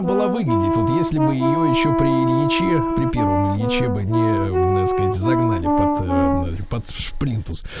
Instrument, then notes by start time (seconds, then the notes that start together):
saxophone
0.00 B3
0.43 E4
1.12 D#4
1.35 E4
3.12 D4
3.56 B3
4.06 E4
4.48 F#4
5.18 E4
5.61 D4
6.04 C#4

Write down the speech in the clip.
была выглядеть? Вот если бы ее еще при Ильиче, при первом Ильиче бы не, э, так сказать, загнали под, э, под шплинтус.